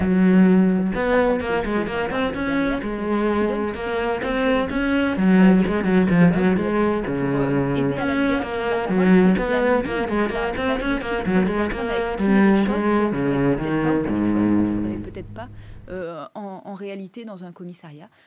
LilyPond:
\new Staff \with { instrumentName = "cello" } { \time 4/4 \tempo 4 = 128 fis2 b4 ais8 gis8 | ais8 c'8 cis'4 gis2 | ais4 c'4 cis'4 fis4 | gis8 fis8 f8 fis8 gis4 cis4~ |
cis4 cis'4 ais4 fis4 | b4 ais8 gis8 ais8 c'8 cis'8 ais8 | fis8 gis8 ais4 g4 gis4 | cis4 dis4 gis,2 | }